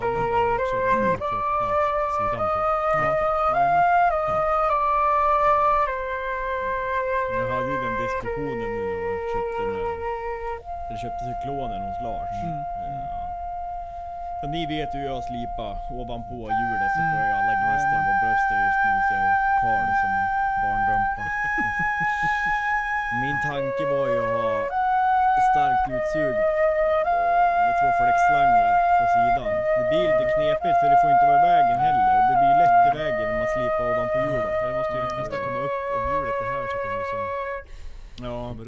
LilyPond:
\new Staff \with { instrumentName = "flute" } { \time 4/4 \tempo 4 = 51 ais'8 c''8 d''4 dis''4 f''8 dis''8 | d''4 c''2 ais'4~ | ais'4 f''2.~ | f''2 g''2~ |
g''2 gis''2 | cis''4 fis''4 dis''4 f''4~ | f''4 dis''4 f''4 fis''8 f''8 | dis''2 cis''2 | }